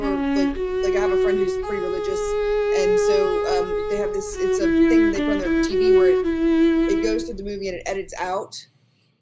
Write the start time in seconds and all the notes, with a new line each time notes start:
0.00 C#4
0.55 F#4
1.62 G#4
4.34 F#4
4.60 E4
5.16 D4
5.44 E4
5.70 F#4
6.23 E4